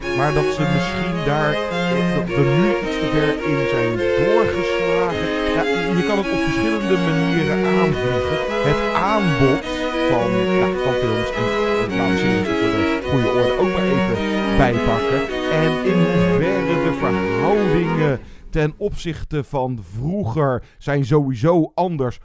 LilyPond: <<
  \new Staff \with { instrumentName = "violin" } { \time 4/4 \tempo 4 = 106 gis''4 f''4 dis''4 f''8 dis''8 | cis''4 dis''4 cis''4 c''4 | cis''4 dis''4 f''8 fis''8 gis''4 | fis''4. e''8 dis''4 e''4 |
fis''4 dis''4 cis''4 dis''4 | e''4 fis''4 e''4 dis''4 | cis''4 dis''4 e''4 dis''4 | cis''4 b'4 ais'4 gis'8 ais'16 b'16 | }
  \new Staff \with { instrumentName = "violin" } { \time 4/4 cis''2~ cis''8 c''4. | ais'4. a'8 ais'4 a'4 | ais'4 gis'2 cis''4~ | cis''4 ais'4 b'2 |
cis''4 b'4. ais'8 b'4~ | b'4 ais'4 gis'8 ais'8 b'4 | ais'2 gis'4 fis'4 | gis'4 fis'8 f'8 fis'2 | }
  \new Staff \with { instrumentName = "viola" } { \time 4/4 f'8 fis'8 gis'2. | f'4 dis'4 f'2~ | f'4 dis'4 cis'4 e'4 | cis'4 fis'2 gis'4 |
cis'4 dis'8 e'8 fis'2 | gis'4 cis'8 dis'8 e'4 fis'4~ | fis'4 dis'8 cis'8 b8 cis'8 dis'8 b8~ | b8 gis8 cis'2 dis'8 b8 | }
  \new Staff \with { instrumentName = "cello" } { \time 4/4 cis8 dis8 f8 fis8 gis4 f4 | ais4 c'4 cis'8 dis'8 f'4 | ais4 c'4 cis'2 | ais4 fis4 b8 ais8 gis4 |
ais4 b4 fis4 b8 ais8 | gis4 fis4 cis'4 b4 | fis4 g4 gis8 ais8 b4 | f4 cis4 fis8 gis8 b8 gis8 | }
>>